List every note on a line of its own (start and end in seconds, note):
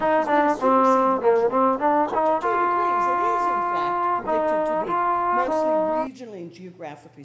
0.00 0.26 D#4
0.26 0.57 D4
0.60 1.21 C4
1.21 1.50 A#3
1.50 1.79 C4
1.79 2.09 D4
2.13 2.41 D#4
2.41 4.23 F4
4.26 4.86 D#4
4.86 5.46 F4
5.46 6.07 D#4